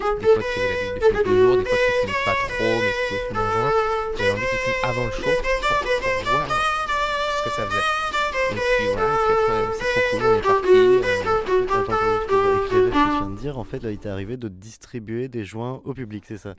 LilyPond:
\new Staff \with { instrumentName = "viola" } { \time 4/4 \tempo 4 = 144 gis'8 a'8 b'4. a'16 gis'16 fis'4 | b'4 cis''4 b'2 | a'2 b'8 c''4.~ | c''8 b'8 c''8 d''8 b'8 c''8 d''8 dis''8~ |
dis''8 d''2 dis''4 d''8 | c''8 b'4 a'2 b'8~ | b'8 a'8 g'8 fis'4 b'8 a'8 fis'8 | g'8 a'4 g'4 fis'8 d'4 | }